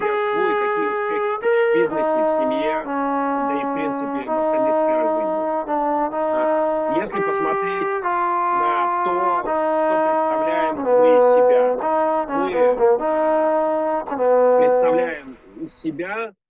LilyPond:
\new Staff \with { instrumentName = "trombone" } { \time 4/4 \tempo 4 = 127 gis'2. ais'4 | dis'2 cis'2~ | cis'4 dis'2. | d'4 dis'2 g'4~ |
g'4 f'2. | dis'2~ dis'8. cis'16 b4~ | b4 dis'4 cis'8 b8 ais8 dis'8~ | dis'4.~ dis'16 cis'16 b2 | }